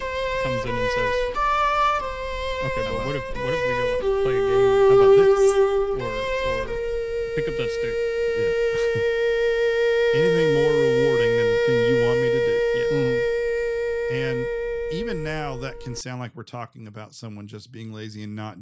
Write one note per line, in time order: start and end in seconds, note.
0.00 0.64 C5
0.66 1.33 B4
1.34 2.00 D5
2.00 3.33 C5
3.35 4.01 B4
4.01 5.99 G4
5.99 6.66 C5
6.67 16.00 A#4